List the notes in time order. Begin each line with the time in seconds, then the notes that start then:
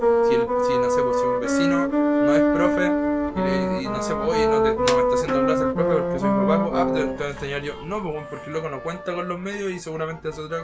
0.00 A#3
0.46 B3
1.42 C#4
1.89 D4
3.34 F#3
3.83 G#3
4.29 A3
4.75 B3
5.27 C4
5.74 F3
6.19 G3
6.69 C3